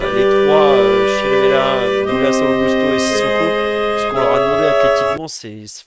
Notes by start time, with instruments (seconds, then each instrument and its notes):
0.00 tuba G3, clarinet G4 D5, violin B4
2.04 tuba C4, violin C5, clarinet D#5
3.09 tuba G#3, clarinet G#4
4.11 tuba C#4, violin C#5, clarinet E5